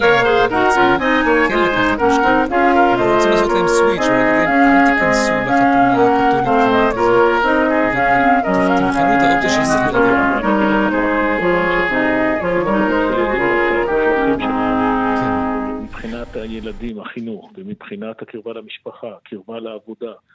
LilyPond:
<<
  \new Staff \with { instrumentName = "flute" } { \time 4/4 \tempo 4 = 121 f''4 fis''4 gis''2 | fis''4 f''4 dis''4 cis''4 | dis''4 f''4 dis''4 f''4 | fis''4 f''8 dis''8 cis''4 dis''4 |
f''4 dis''8 f''16 fis''16 f''4 dis''4 | cis''2 c''4 cis''4 | dis''4 cis''4 c''4 ais'4~ | ais'4 gis'2. | }
  \new Staff \with { instrumentName = "oboe" } { \time 4/4 cis''8 c''8 ais'4 dis''8 cis''8 c''4 | ais'4 gis'8 ais'8 c''4 ais'4 | gis'1 | ais'4 c''4 ais'4. gis'8~ |
gis'4 ais'4 gis'4. fis'8 | f'4 ais'4 gis'2~ | gis'4. ais'4 gis'4. | g'4 dis'2. | }
  \new Staff \with { instrumentName = "clarinet" } { \time 4/4 ais'8 gis'8 fis'8 f'8 dis'4 f'8 dis'8 | cis'8 dis'8 f'2. | dis'4 cis'4 gis4 cis'4~ | cis'4 c'4 f'4 dis'4 |
cis'8 c'8 cis'2 c'4 | cis'4 dis'2 f'4 | dis'4 f'8 dis'4 f'16 fis'16 f'4 | dis'8 cis'8 c'2. | }
  \new Staff \with { instrumentName = "bassoon" } { \time 4/4 ais4 dis'8 cis'8 c'8 ais8 gis4 | ais8 c'8 cis'4 a4 ais4 | c'4 cis'4 c'4 cis'4 | ais4 a4 ais4 c'4 |
cis'4 fis4 cis4 gis4 | ais8 gis8 g4 gis4 f4 | c4 f8 g8 gis4 cis4 | dis4 gis,2. | }
>>